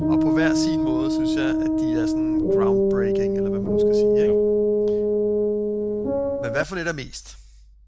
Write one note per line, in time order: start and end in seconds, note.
0.00 2.40 D#4
2.44 3.64 G3
3.66 6.04 G#3
6.04 6.63 C#4